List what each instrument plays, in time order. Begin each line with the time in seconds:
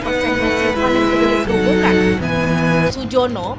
0.00 cello B3, viola D#4, violin B4 F#5
0.38 cello A3
0.74 cello G#3, viola E4, violin E5
1.45 cello F#3, viola D#4, violin A4 F#5
2.18 cello E3, viola B3, violin B4 G#5